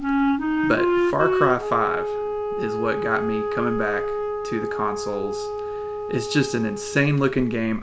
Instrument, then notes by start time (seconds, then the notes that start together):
clarinet
0.00 C#4
0.38 D#4
0.75 F4
1.15 F#4
1.53 G#4